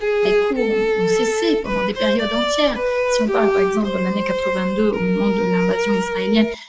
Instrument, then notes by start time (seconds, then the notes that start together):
violin
0.00 G#4
0.55 A4
1.64 B4
1.95 C5
2.18 D5
2.75 B4
3.27 G4
3.84 C5
4.92 A#4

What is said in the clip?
Les cours ont cessé pendant des périodes entières. Si on parle par exemple de l'année 82, au moment de l'invasion israélienne,